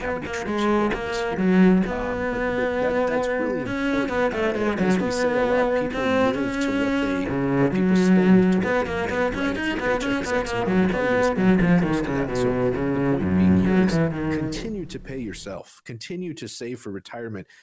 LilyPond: \new Staff \with { instrumentName = "cello" } { \time 4/4 \tempo 4 = 132 b8 ais8 gis4 ais4 fis4 | b1 | cis'4 b8 a8 gis8 fis8 b4~ | b4 c'4 cis'2 |
cis4 fis2 b8 ais8 | b8 cis'8 dis'8 b8 cis'8 b8 ais8 fis8 | b4 fis8 f8 dis8 cis8 b,4 | cis4 fis,4 fis8 e8 dis4 | }